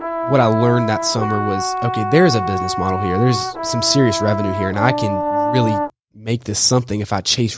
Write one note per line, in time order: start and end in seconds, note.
0.00 1.18 E4
1.19 3.55 F#4
3.55 4.72 E4
4.73 5.90 D4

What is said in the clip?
what I learned that summer was okay, there's a business model here. There's some serious revenue here, and I can really make this something if I chase